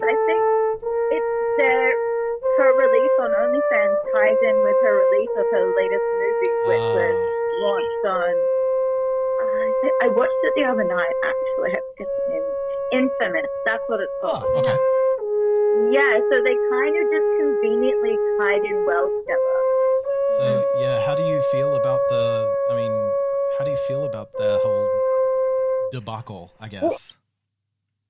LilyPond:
\new Staff \with { instrumentName = "horn" } { \time 4/4 \tempo 4 = 74 a'4 ais'2 c''4 | d''4 c''4. ais'4.~ | ais'2 c''2~ | c''2~ c''8. cis''4~ cis''16~ |
cis''4.~ cis''16 c''4 gis'4~ gis'16~ | gis'2.~ gis'8. c''16~ | c''8. cis''2.~ cis''16~ | cis''2 c''2 | }